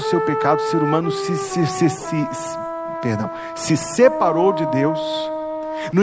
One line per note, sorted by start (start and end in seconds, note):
0.00 0.98 A4
1.02 1.49 G4
1.49 1.99 F#4
2.03 3.99 E4
3.99 5.93 D#4